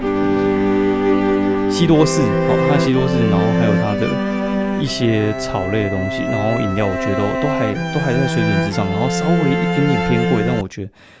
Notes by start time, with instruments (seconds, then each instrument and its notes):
0.00 cello G2, viola B3, violin D4 G4
1.92 cello E3, viola C4, violin G4 C5
2.91 cello F3, violin A4 D5
3.87 cello G3, viola B3, violin G4
4.84 cello C3, viola C4, violin E5
6.77 cello C4
7.74 cello E3, violin G5
8.70 cello F3, violin A4 F5